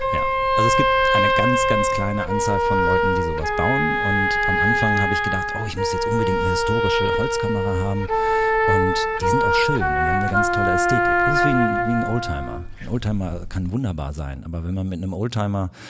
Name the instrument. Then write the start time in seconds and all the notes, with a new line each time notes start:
oboe
0.00 C5
2.28 A#4
3.41 G#4
5.77 A#4
8.08 A4
9.21 A#4
9.79 F#4
10.32 F4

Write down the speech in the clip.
Ja, also es gibt eine ganz, ganz kleine Anzahl von Leuten, die sowas bauen. Und am Anfang habe ich gedacht, oh, ich muss jetzt unbedingt eine historische Holzkamera haben. Und die sind auch schön und die haben eine ganz tolle Ästhetik. Das ist wie ein, wie ein Oldtimer. Ein Oldtimer kann wunderbar sein, aber wenn man mit einem Oldtimer